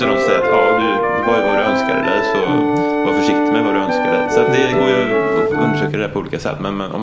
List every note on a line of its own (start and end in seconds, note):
0.00 0.22 C4
0.00 0.41 G4
0.00 0.82 C5
0.00 0.41 E5
0.22 0.42 A#3
0.41 0.80 A3
0.41 1.43 F4
0.41 0.80 F5
0.80 1.21 A#3
0.80 1.24 A#4
0.80 1.00 G5
1.02 1.22 D5
1.22 1.65 B3
1.22 1.64 D5
1.22 2.02 G5
1.45 1.63 D4
1.63 2.05 C4
1.63 2.45 E4
1.63 1.84 C5
1.86 2.03 A#4
2.02 2.45 C#4
2.02 3.87 A4
2.02 2.42 A5
2.42 3.86 D4
2.42 5.09 D4
2.42 3.85 F#5
3.86 4.27 B3
3.86 4.30 B4
3.86 4.27 G5
4.27 4.70 A3
4.27 4.69 F#4
4.27 4.68 F#5
4.69 5.08 G3
4.69 5.08 B4
4.69 5.50 E5
5.08 5.49 A3
5.08 5.50 C#4
5.08 5.89 A4
5.50 5.90 D3
5.50 5.91 A3
5.50 5.91 F#5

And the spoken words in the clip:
det de som säger att ja, du, det var ju vad du önskade dig så var försiktig med vad du önskade. Så att det går ju att undersöka det där på olika sätt. Men, men om